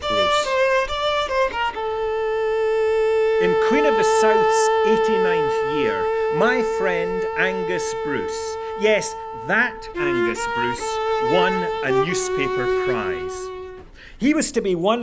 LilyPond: \new Staff \with { instrumentName = "violin" } { \time 4/4 \tempo 4 = 139 d''4 c''4 d''4 c''8 ais'8 | a'1~ | a'1~ | a'1~ |
a'1~ | a'2. f'4 | ais'4 a'2~ a'8 g'8 | fis'1 | }